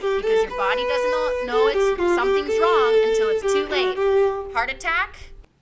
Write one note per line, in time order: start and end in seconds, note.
0.00 0.23 G4
0.23 0.47 A4
0.49 1.48 B4
1.51 1.73 A4
1.73 1.98 G4
1.98 2.21 F4
2.21 2.46 G4
2.47 3.42 A4
3.42 3.66 G4
3.71 3.95 F#4
3.95 4.44 G4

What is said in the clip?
because your body doesn't know, know it's something's wrong until it's too late. Heart attack,